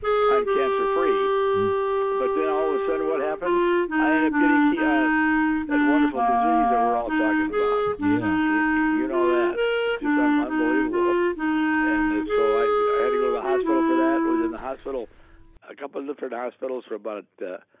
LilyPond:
\new Staff \with { instrumentName = "clarinet" } { \time 4/4 \tempo 4 = 132 gis'4 g'2.~ | g'2.~ g'8 f'8~ | f'8 dis'4 d'4 dis'4.~ | dis'8 d'4 ais2 dis'8~ |
dis'8 gis'4 d'8 dis'2 | f'4 ais'4 d'4 dis'4 | f'4 dis'2 gis'4~ | gis'4. fis'8 e'2 | }